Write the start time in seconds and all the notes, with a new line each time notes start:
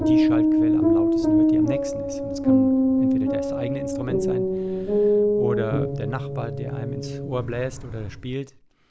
0.00 D#4
0.81 E4
1.22 D#4
1.63 C#4
2.44 C4
3.25 C#4
4.10 F#3
4.86 G#3
5.71 C#3